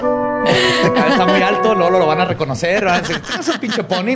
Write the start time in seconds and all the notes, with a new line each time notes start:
0.00 B3 D4 B4 D5
0.60 E4 C#5
1.14 F#3 F#4
1.74 A#4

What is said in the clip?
Está muy alto, luego lo van a reconocer. Van a decir, "¿Tienes un pinche pony?